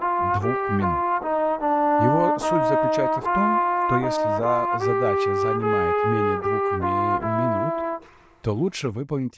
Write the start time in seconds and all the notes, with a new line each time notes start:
0.00 F4
0.41 G4
0.81 F4
1.22 D#4
1.59 D4
2.41 D#4
3.24 F4
4.01 D#4
4.42 F4
4.80 G4
5.60 G#4
6.41 G4
6.81 F4
7.21 E4